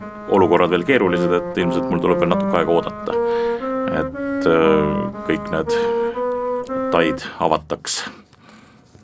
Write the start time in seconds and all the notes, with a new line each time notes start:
0.00 G#3
1.04 F3
1.56 C3
2.04 F3
2.30 G3
2.57 G#3
3.09 A#3
3.59 C4
4.12 C#4
4.61 G3
5.12 G#3
5.65 A#3
6.13 B3
6.67 C4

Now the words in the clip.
olukorrad veel keerulised, et ilmselt mul tuleb veel natuke aega oodata. et kõik need taid avataks.